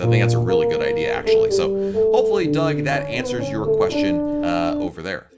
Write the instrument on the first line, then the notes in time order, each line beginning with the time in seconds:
tuba
0.01 A#2
0.46 A#3
1.24 A3
1.49 G3
1.93 A3
2.42 D3
2.91 C#4
3.17 B3
3.38 C#4
3.64 A3
3.91 D4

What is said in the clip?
I think that's a really good idea, actually. So hopefully, Doug, that answers your question uh, over there.